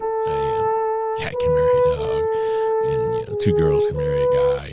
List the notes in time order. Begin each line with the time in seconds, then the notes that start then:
0.00 A4
1.32 B4
1.96 A4
3.27 G#4
3.94 B4